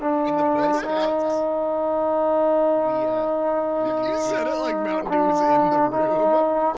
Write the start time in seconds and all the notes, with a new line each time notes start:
0.00 D4
0.82 D#4
5.09 D4
5.90 D#4